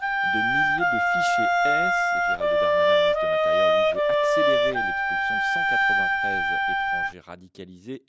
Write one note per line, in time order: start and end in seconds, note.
0.00 0.79 G5
0.79 2.37 F5
2.39 3.14 D5
3.14 3.93 D#5
3.94 4.73 D5
4.73 7.10 G5